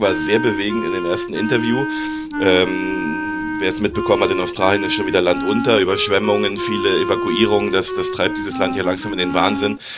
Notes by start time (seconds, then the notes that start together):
0.01 D#4
0.66 F4
1.32 D#4
2.29 D4
2.61 D#4
3.90 F4
4.56 D#4
5.24 C#4
5.85 G#4
6.19 F#4
6.55 F4
7.83 F#4
8.18 D#4
8.48 C4
8.79 C#4
8.98 D#4
9.14 C#4